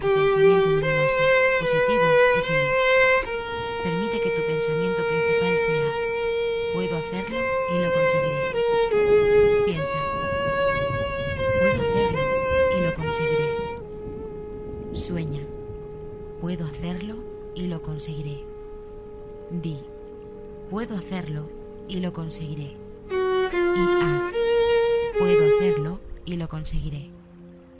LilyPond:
\new Staff \with { instrumentName = "violin" } { \time 4/4 \tempo 4 = 74 g'4 c''4 b'4 c''4 | ais'1~ | ais'4 c''4. ais'8 gis'4 | cis''2 c''8 ais'8 c''4 |
ais'4 gis'2.~ | gis'1~ | gis'1~ | gis'8 fis'8 f'4 ais'4 gis'4 | }